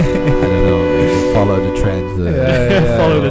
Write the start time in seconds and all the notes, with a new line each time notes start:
0.00 B2 F#3 D4 B4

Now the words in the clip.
I don't know. weet je, follow the trend. Ja, ja, ja, Follow ja.